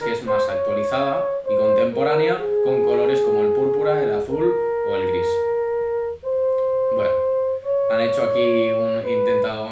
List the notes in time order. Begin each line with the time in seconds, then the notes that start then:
0.00 A#4
0.26 C5
0.48 C#5
1.44 C5
1.92 A#4
2.38 G#4
4.29 A#4
6.22 C5
7.63 C#5
9.03 B4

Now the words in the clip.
que es más actualizada y contemporánea, con colores como el púrpura, el azul o el gris. Bueno, han hecho aquí un intentado